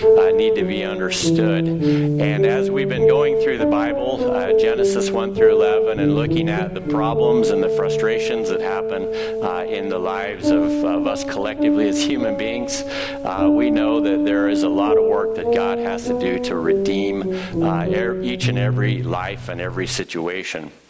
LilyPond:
\new Staff \with { instrumentName = "tuba" } { \time 4/4 \tempo 4 = 101 a4 fis4 e4 d4 | g4 a4 d'8 cis'8 b8 a8 | g4 a4 d8 e8 fis8 d8 | a1~ |
a4. d'4 cis'4 d'8~ | d'8 cis'2 d'4.~ | d'4 a4 ais4 b4 | g4 fis8 e8 fis4 b,4 | }